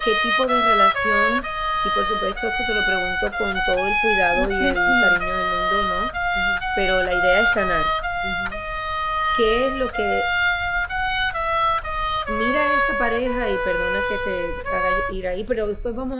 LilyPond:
\new Staff \with { instrumentName = "oboe" } { \time 4/4 \tempo 4 = 127 dis''4 e''4 cis''4 dis''4~ | dis''4 fis''2 f''8 fis''8 | gis''4. fis''8 f''4 dis''4~ | dis''4 f''4 fis''4 f''4 |
dis''4 f''4 dis''2~ | dis''4 f''2 fis''4 | e''4 dis''4 cis''2 | b'2. cis''4 | }